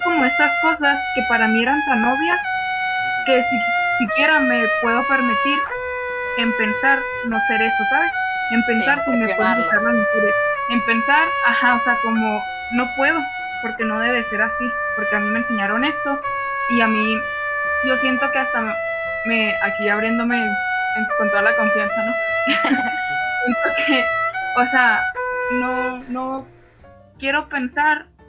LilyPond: \new Staff \with { instrumentName = "trumpet" } { \time 4/4 \tempo 4 = 74 f''4 fis''4 gis''4 fis''4 | f''4 dis''4 cis''4 b'4~ | b'4 g''4 fis''4 e''4 | d''4 cis''2 fis''4~ |
fis''4 d''2. | cis''4 d''2 e''4~ | e''4 fis''4 d''4 e''4 | fis''4 e''4 fis''4 b'4 | }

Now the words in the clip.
Como estas cosas que para mí eran tan obvias que si, siquiera me puedo permitir en pensar no ser eso, ¿sabes? En pensar si me pueden gustar las mujeres. En pensar, ajá, o sea, como no puedo, porque no debe ser así, porque a mí me enseñaron esto y a mí yo siento que hasta me, aquí abriéndome con toda la confianza, ¿no? siento que, o sea, no, no quiero pensar